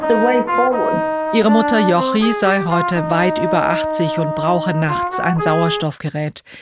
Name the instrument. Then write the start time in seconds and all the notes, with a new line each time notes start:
trombone
0.01 D#4
0.46 F4
0.72 D#4
1.46 D4
1.95 C4
2.21 G#4
2.44 G4
2.70 F4
2.94 D#4
4.88 F4
5.12 F#4
5.38 G#4